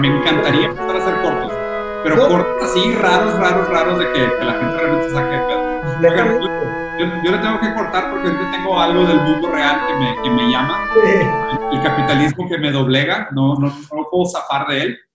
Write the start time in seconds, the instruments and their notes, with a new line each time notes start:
0.00 bassoon B3, clarinet F4, oboe G#4, flute C#5
0.74 bassoon A3, clarinet F#4, oboe C#5, flute F#5
1.45 bassoon G#3, clarinet G#4, oboe B4, flute E5
1.85 flute D#5
2.19 bassoon B3, clarinet A4
2.55 clarinet F#4
2.91 bassoon E3, clarinet G#4, flute E5
3.62 bassoon B3, clarinet F#4, flute D#5
4.35 bassoon G#3, clarinet E4, flute E5
4.72 bassoon E3
5.08 bassoon B3, flute F#5
5.45 clarinet D#4
5.79 bassoon E3, clarinet E4, flute G#5
7.25 bassoon E4
7.97 bassoon C#4, oboe C#5
8.33 flute A5
8.70 bassoon D4, oboe B4, flute G#5
9.41 bassoon C#4, oboe C#5, flute A5
9.78 bassoon B3
10.13 bassoon A3, oboe D5, flute B5
10.51 bassoon G#3
10.88 bassoon A3, flute A5
11.60 oboe C#5, flute G5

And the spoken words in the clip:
Me encantaría empezar a hacer cortos, pero cortos así, raros, raros, raros, de que, que la gente realmente saque de pedo. yo, yo, le tengo que cortar porque ahorita tengo algo del mundo real que me, que me llama. El capitalismo que me doblega, no, no, no puedo zafar de él.